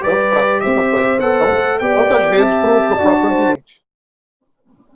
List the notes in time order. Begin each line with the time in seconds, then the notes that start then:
0.00 G3 G4 B4 D5
0.60 C4 C5 E5
1.20 B3 A4 F#5
1.51 A3
1.79 B3 G4 D5 G5
2.37 C4 E5 A5
2.95 D4 F#4 D5
3.27 C5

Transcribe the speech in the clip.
Tanto para si na sua reflexão quanto às vezes para o próprio ambiente.